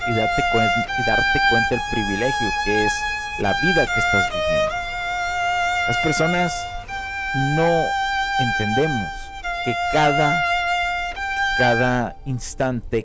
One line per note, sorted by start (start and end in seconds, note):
0.00 0.86 F5
0.88 1.71 G5
1.71 3.43 G#5
3.44 3.87 G5
3.87 4.30 F5
4.30 4.69 D#5
4.69 6.84 F5
6.88 9.42 G5
9.42 11.14 F5
11.15 12.01 G5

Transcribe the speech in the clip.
y darte, y darte cuenta del privilegio que es la vida que estás viviendo. Las personas no entendemos que cada, que cada instante,